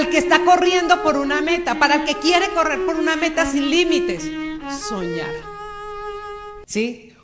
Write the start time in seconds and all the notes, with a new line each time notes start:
0.02 F4
0.62 F#4
0.80 G#4
1.25 F#4
1.45 F4
1.68 D#4
2.10 G#4
2.71 F#4
2.94 F4
3.13 D#4
3.34 C#4
3.55 D#4
3.74 F4
4.18 D#4
4.59 C#4
4.80 G#4
5.00 A#4
5.42 G#4